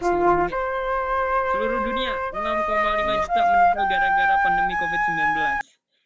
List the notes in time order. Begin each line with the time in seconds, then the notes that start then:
0.01 F4
0.50 C5
2.32 D#5
3.28 F5
3.75 G5
4.69 G#5